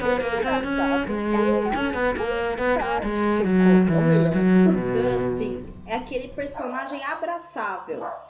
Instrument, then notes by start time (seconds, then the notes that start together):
cello
0.00 B3
0.20 A#3
0.43 C4
0.63 C#4
1.07 G#3
1.75 C#4
1.93 B3
2.16 A#3
2.58 B3
2.80 A#3
3.03 G#3
3.44 F#3
3.88 E3
4.34 F#3
4.75 B2